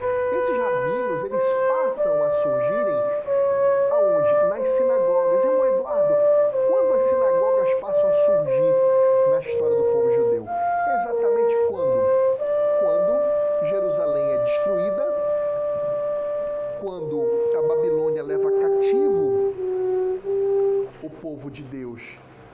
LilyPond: \new Staff \with { instrumentName = "horn" } { \time 4/4 \tempo 4 = 92 b'2 c''4 d''4~ | d''4 cis''4 d''4 c''4~ | c''4 d''4 c''2 | d''4 c''4. ais'4. |
f''4 ais'4 c''4 d''4~ | d''1~ | d''2 ais'2 | g'2 fis'4 g'4 | }